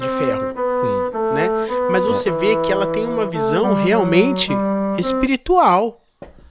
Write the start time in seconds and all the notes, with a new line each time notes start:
0.00 C4
0.55 B3
1.12 A3
1.67 B3
2.24 E3
3.33 A3
3.61 G3
3.90 F#3
4.46 G3
5.02 C4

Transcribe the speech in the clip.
de ferro, Sim. né? Mas você vê que ela tem uma visão realmente espiritual,